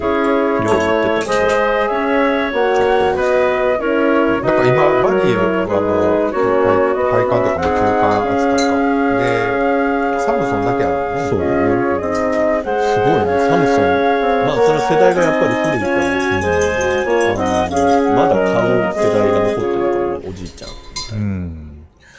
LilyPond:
<<
  \new Staff \with { instrumentName = "flute" } { \time 4/4 \tempo 4 = 95 cis''2 dis''4 e''4 | fis''4 dis''4 cis''4 dis''4 | cis''4 b'4 cis''4 dis''8 e''8 | fis''4 f''2.~ |
f''2 dis''8 cis''8 dis''4 | fis''4 f''2 fis''4 | gis''2.~ gis''8 fis''8 | f''8 fis''8 dis''2 cis''4 | }
  \new Staff \with { instrumentName = "clarinet" } { \time 4/4 gis'4 cis''4 c''4 cis''4~ | cis''4 b'4 ais'4 b'4 | ais'4 gis'4 fis'2 | gis'1~ |
gis'1 | c''4 cis''2. | dis''4 cis''4 c''4 cis''8 dis''8 | gis'4 ais'4 gis'2 | }
  \new Staff \with { instrumentName = "horn" } { \time 4/4 e'2 gis'2 | fis'2 e'4 fis'4~ | fis'8 e'8 dis'4 cis'4 b8 cis'8 | dis'4 cis'2.~ |
cis'2 f'4 dis'4 | gis'2. ais'4 | dis'4 f'8 fis'8 gis'8 fis'8 f'8 dis'8 | cis'4. c'16 ais16 c'4 f'4 | }
  \new Staff \with { instrumentName = "bassoon" } { \time 4/4 cis'4 a4 gis4 cis'4 | ais4 b4 cis'4 dis'8 e'8 | fis4 gis4 ais4 b4 | c'4 cis'2. |
cis2 cis'4 c'4 | gis4 cis'4. c'8 ais4 | c'4 cis'4 gis4 ais8 c'8 | cis'4 fis4 gis4 cis4 | }
>>